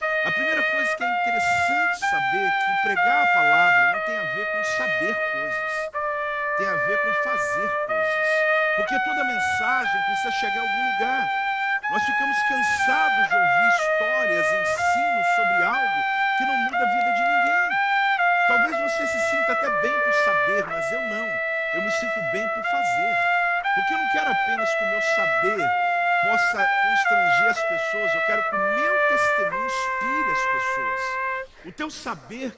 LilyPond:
\new Staff \with { instrumentName = "trumpet" } { \time 4/4 \tempo 4 = 61 dis''4 f''4 g''4 f''4 | dis''2 d''2 | dis''4 fis''4 g''2 | gis''4 g''8 f''8 dis''4 f''4 |
g''4 f''4 g''8 f''8 e''4 | d''4 e''2 f''4 | g''4 e''4 f''4 g''8 f''8 | e''4 d''4 c''2 | }